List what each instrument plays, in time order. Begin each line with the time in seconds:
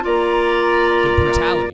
0.00 bassoon A#3, clarinet F4, oboe D5, flute A#5